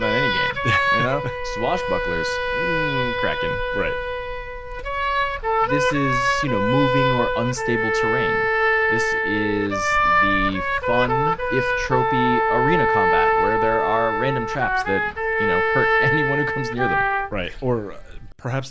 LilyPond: \new Staff \with { instrumentName = "oboe" } { \time 4/4 \tempo 4 = 111 b'4 cis''4 b'2~ | b'1~ | b'4 cis''4 a'8 b'8 cis''4 | b'2 a'2~ |
a'2 d''4. cis''8 | b'8 a'8 b'4 a'2~ | a'2. fis'8 gis'8 | a'2. g'4 | }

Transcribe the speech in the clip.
that in any game. You know, swashbucklers, mm, Kraken. Right. This is you know moving or unstable terrain. This is the fun, if tropey, arena combat where there are random traps that you know hurt anyone who comes near them. Right. Or perhaps